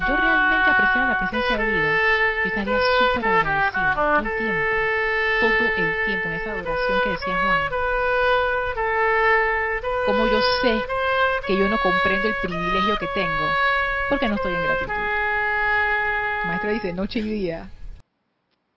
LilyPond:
\new Staff \with { instrumentName = "oboe" } { \time 4/4 \tempo 4 = 113 fis'2~ fis'8 b'8 a'4~ | a'4 b'4 a'8 g'8 fis'8 d'8 | a'1~ | a'8 b'4 cis''4 b'4.~ |
b'8 a'2 b'4.~ | b'8 c''4 cis''2 dis''8~ | dis''8 cis''2~ cis''8 c''4 | gis'1 | }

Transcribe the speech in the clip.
yo realmente apreciara la presencia de vida, yo estaría súper agradecida todo el tiempo, todo el tiempo, en esa adoración que decía Juan. Como yo sé que yo no comprendo el privilegio que tengo porque no estoy en gratitud. maestro dice noche y día.